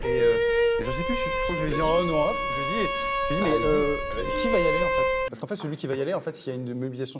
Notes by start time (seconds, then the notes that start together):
0.02 A#4
0.84 C5
1.72 C#5
4.24 C5